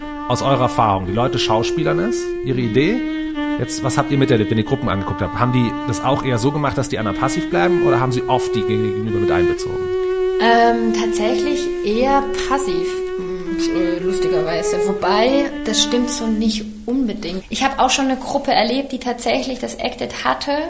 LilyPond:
\new Staff \with { instrumentName = "viola" } { \time 4/4 \tempo 4 = 116 d'2 f'2~ | f'4 dis'4. d'8 dis'4~ | dis'4 d'2.~ | d'4. dis'4 f'4 fis'8~ |
fis'4. f'4 fis'4.~ | fis'8 f'2~ f'8 fis'4~ | fis'2 e'4 fis'4 | gis'4 fis'8 e'8 d'2 | }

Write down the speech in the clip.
Aus eurer Erfahrung, die Leute schauspielern es, ihre Mhm. Idee. Jetzt, was habt ihr miterlebt, wenn ihr Gruppen angeguckt habt? Haben die das auch eher so gemacht, dass die anderen passiv bleiben oder haben sie oft die Gegenüber mit einbezogen? Ähm, tatsächlich eher passiv, mh, äh, lustigerweise. Wobei, das stimmt so nicht unbedingt. Ich habe auch schon eine Gruppe erlebt, die tatsächlich das Acted hatte